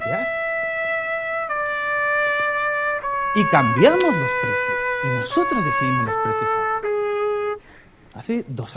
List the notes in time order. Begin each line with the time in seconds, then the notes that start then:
0.00 E5
1.48 D5
3.02 C#5
3.77 B4
5.30 C#5
6.07 A4
6.83 G#4